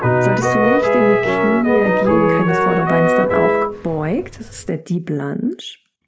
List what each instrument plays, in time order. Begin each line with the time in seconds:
0.00 tuba B2, trombone D#4, horn F#4, trumpet B4
0.40 tuba B3, trombone F#4, horn B4, trumpet D#5
0.61 tuba A#3
0.82 tuba G#3, trombone G#4, trumpet E5
1.21 tuba F#3, trombone C#4, horn A#4
1.63 tuba G#3, trombone B3, horn B4, trumpet D#5
1.84 tuba F#3, trombone D#4
2.05 tuba E3, trombone G#4, trumpet C#5
2.44 tuba F#3, trombone F#4, horn A#4
2.85 tuba B3, horn B4, trumpet D#5
3.29 tuba G#3, trombone E4, trumpet E5